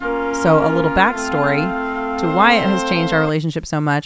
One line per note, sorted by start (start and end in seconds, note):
0.00 1.11 A#3
0.00 1.11 C#4
0.00 2.21 F4
0.00 1.11 A#4
1.11 3.29 A3
1.11 3.29 C4
1.11 3.29 F5
2.21 3.29 C5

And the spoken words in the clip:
So, a little backstory to why it has changed our relationship so much.